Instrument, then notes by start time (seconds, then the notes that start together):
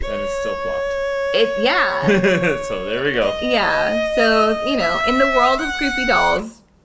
violin
0.02 C#5
3.21 D#5
4.80 E5
5.58 F#5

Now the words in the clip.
And it's still flopped. It yeah. so there we go. Yeah. So, you know, in the world of creepy dolls,